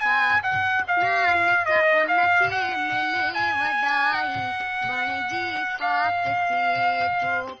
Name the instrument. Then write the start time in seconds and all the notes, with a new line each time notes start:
trumpet
0.00 G#5
0.43 F#5
0.87 F5
1.65 D#5
2.07 F5
2.50 F#5
3.34 G#5
4.13 F#5
5.81 F5